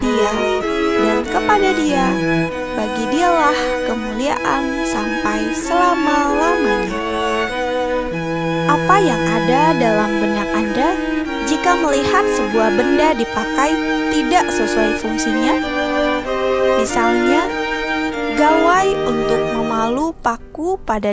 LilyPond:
<<
  \new Staff \with { instrumentName = "violin" } { \time 4/4 \tempo 4 = 96 dis''4 e''4 fis''4 gis''4 | fis''2. gis''4~ | gis''4 a''4 gis''4 fis''4~ | fis''4 gis''2.~ |
gis''2 g''4 gis''4~ | gis''4 g''2 gis''4 | g''2 dis''4 f''4 | g''4 f''4 dis''2 | }
  \new Staff \with { instrumentName = "violin" } { \time 4/4 b'8 ais'8 gis'4 b'2~ | b'1~ | b'4 cis''4 gis'4 cis''4 | b'1~ |
b'2 ais'4 gis'4 | ais'1~ | ais'8 c''8 d''4 c''4 ais'4~ | ais'4. gis'8 g'2 | }
  \new Staff \with { instrumentName = "viola" } { \time 4/4 gis'8 fis'8 e'4 dis'4 e'4 | dis'2. e'4~ | e'1 | dis'4 e'2.~ |
e'2. dis'4 | f'4 dis'2 f'4 | dis'4 d'4 g'4 f'4 | dis'4 d'4 ais2 | }
  \new Staff \with { instrumentName = "cello" } { \time 4/4 gis4 cis'8 b8 a8 gis8 fis8 e8 | b2. e'4 | dis'4 cis'4 b4 a4 | b4 e2. |
e'4 dis'4 cis'4 c'4 | d'4 dis'2 d'4 | dis'4 b4 c'4 d'4 | dis'4 ais4 dis2 | }
>>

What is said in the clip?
Dia dan kepada Dia. Bagi Dialah kemuliaan sampai selama-lamanya. Apa yang ada dalam benak Anda jika melihat sebuah benda dipakai tidak sesuai fungsinya, misalnya gawai untuk memalu paku pada